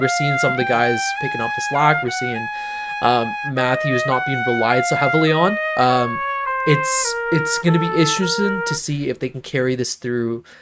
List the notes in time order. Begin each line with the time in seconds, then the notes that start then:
0.00 F5
0.57 G5
1.16 G#5
1.74 F5
2.07 F#5
2.33 G#5
3.55 D#5
4.11 F#5
4.69 F5
5.26 D#5
5.87 C#5
6.46 C5
7.04 A#4
7.66 A4
8.21 A#4